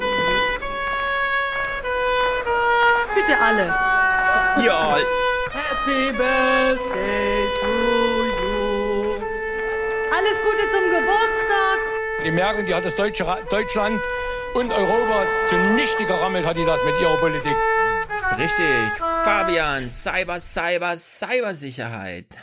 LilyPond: \new Staff \with { instrumentName = "oboe" } { \time 4/4 \tempo 4 = 98 b'4 cis''2 b'4 | ais'4 gis'4 fis'2 | b'4 dis''4 cis''4 b'4~ | b'2. a'4~ |
a'1~ | a'2 b'2 | a'2. b'4~ | b'8 a'4 gis'16 fis'16 gis'4 e'4 | }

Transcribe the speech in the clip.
you. Bitte alle. Ja. Happy Birthday to you. Alles Gute zum Geburtstag. Die Merkel, die hat das Deutsche, Deutschland und Europa zunichte gerammelt, hat die das mit ihrer Politik. Richtig. Fabian, Cyber, Cyber, Cybersicherheit.